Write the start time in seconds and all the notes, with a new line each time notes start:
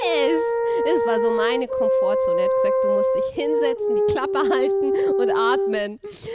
0.00 A#4
1.68 C5
3.35 A#4
3.76 G#4
4.19 G4